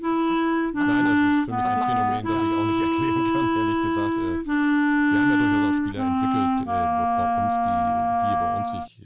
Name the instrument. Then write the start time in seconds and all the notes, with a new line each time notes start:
clarinet
0.00 E4
0.73 D4
1.47 B3
2.22 E4
4.44 D4
5.95 C4
6.65 A#3